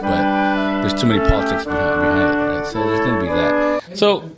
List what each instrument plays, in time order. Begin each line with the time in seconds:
0.00 bassoon G3, clarinet D4, oboe B4, flute G5
0.55 flute E5
1.08 bassoon A3, clarinet C#4, oboe A4
1.37 oboe G4
1.64 bassoon D3, clarinet D4, oboe F#4, flute D5
2.70 bassoon A3, clarinet E4, oboe A4, flute C#5
3.24 bassoon B3, clarinet D4, oboe G#4, flute D5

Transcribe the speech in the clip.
but there's too many politics behind behind it, right? So there's going to be that. So